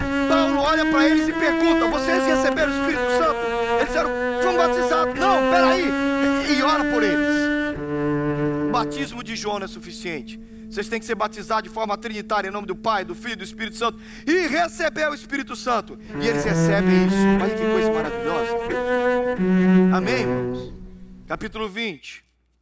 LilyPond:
\new Staff \with { instrumentName = "cello" } { \time 4/4 \tempo 4 = 93 cis'4 dis'4 e'4 c'4 | cis'8 b8 ais4 b2 | c'4 cis'4 d'2 | d2 a2~ |
a1~ | a1~ | a4 d8 e8 fis8 g8 a4 | ais4 b4 fis4 b,4 | }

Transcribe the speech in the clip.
Paulo olha para eles e pergunta: Vocês receberam o Espírito Santo? Eles disseram: Fomos batizados. Não, peraí. E ora por eles. O batismo de João é suficiente. Vocês têm que ser batizados de forma trinitária em nome do Pai, do Filho e do Espírito Santo e receber o Espírito Santo. E eles recebem isso. Olha que coisa maravilhosa. Amém, irmãos? Capítulo 20.